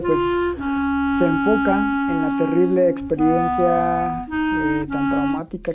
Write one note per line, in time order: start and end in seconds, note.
0.00 0.56 F4
0.56 3.13 C#4
3.15 4.27 B3
4.27 4.84 D#4
4.86 5.40 C#4